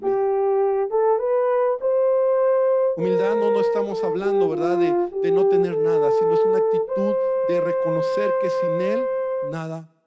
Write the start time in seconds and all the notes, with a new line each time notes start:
0.02 G4
0.90 A4
1.18 B4
1.80 C5
2.98 A#4
3.89 A4
4.21 G4
4.49 F4
5.11 G4
5.68 A4
6.88 C5